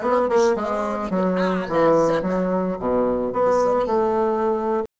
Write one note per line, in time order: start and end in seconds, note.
0.01 0.29 B3
0.29 0.55 A#3
0.55 1.10 G#3
1.10 1.65 F#3
1.68 2.22 E3
2.22 2.77 F#3
2.79 3.33 B2
3.33 3.86 B3
3.86 4.83 A3